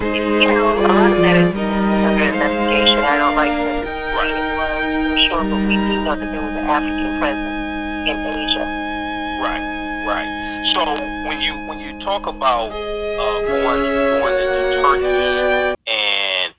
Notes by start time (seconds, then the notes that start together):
0.00 G#3 D#4 G#4 C5
0.76 G3 F4 D5
1.17 F3
1.51 G3 D#4 A#4 D#5
2.30 G#3 C5 F5
3.05 A#3 D4 A#4
3.83 D#4 G5
5.37 G3 A#5
6.13 G#3 C5 G#5
12.69 G#4 D#5
13.46 C#4 C#5 E5
14.23 A#3 F#4 F#5
15.00 B3 D5 G5